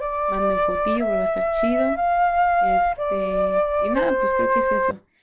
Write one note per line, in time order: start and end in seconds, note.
0.00 0.98 D5
0.98 1.96 E5
1.96 2.94 F5
2.96 3.94 D5
3.94 4.91 C5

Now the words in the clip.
manden fotillo, porque va a estar chido. Este, y nada, pues creo que es eso.